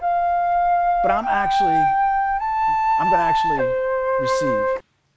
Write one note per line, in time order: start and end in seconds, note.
0.00 1.20 F5
1.22 2.39 G5
2.39 3.57 A5
3.57 4.77 C5